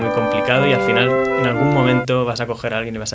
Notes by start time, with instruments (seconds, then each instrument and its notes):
0.00 bassoon B3, horn D4, saxophone D5, trumpet G5
0.52 bassoon G3, horn G4, saxophone B4, trumpet F5
1.02 bassoon C4, saxophone C5, trumpet E5
1.27 saxophone B4
1.51 bassoon D4, horn F4, saxophone A4, trumpet F5
1.83 saxophone B4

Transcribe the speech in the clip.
muy complicado y al final en algún momento vas a coger a alguien y vas